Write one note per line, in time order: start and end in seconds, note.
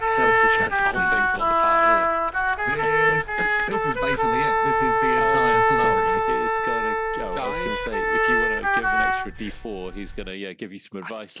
0.00 0.70 A4
0.70 0.93 G4
0.93 1.38 F#4
1.38 2.32 E4
2.33 2.56 F#4
2.57 2.77 G#4
2.77 3.23 A4
3.27 3.71 G#4
3.71 3.94 A4
3.95 4.17 B4
4.17 7.42 A4
7.42 7.89 B4
7.91 8.61 A4
8.62 8.81 G4
8.81 9.28 F#4